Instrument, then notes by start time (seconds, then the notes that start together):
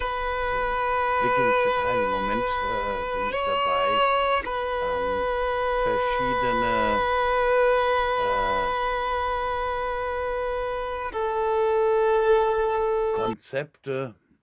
violin
0.00 B4
3.32 C#5
4.45 B4
11.12 A4